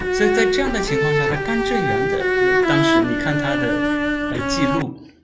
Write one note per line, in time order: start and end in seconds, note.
0.00 0.65 F#4
0.68 0.87 G4
0.87 1.31 A4
1.35 2.20 G4
2.20 2.63 F#4
2.63 3.03 E4
3.03 4.34 D4
4.38 4.81 C#4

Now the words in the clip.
所以在这样的情况下，他甘蔗园的呃，当时你看他的呃记录，